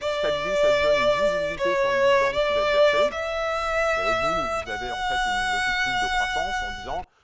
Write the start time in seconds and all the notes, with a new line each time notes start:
0.01 D5
1.58 C#5
2.33 D5
3.11 E5
4.65 F#5